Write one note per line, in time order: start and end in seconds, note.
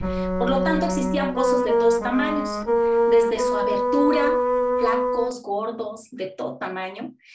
0.02 1.34 F#3
1.34 1.67 B3
1.67 2.00 A#3
2.00 2.65 G#3
2.65 3.32 A#3
3.36 5.31 B3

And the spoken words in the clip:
Por lo tanto, existían pozos de todos tamaños, desde su abertura flacos, gordos, de todo tamaño,